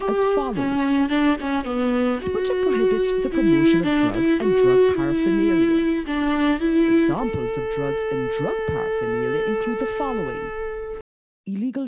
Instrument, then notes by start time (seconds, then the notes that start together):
viola
0.00 G4
0.56 C#4
1.09 D4
1.40 C#4
1.64 B3
2.21 F#4
3.32 E4
3.83 D4
4.14 E4
4.40 F#4
4.95 E4
6.06 D4
6.60 E4
7.18 A4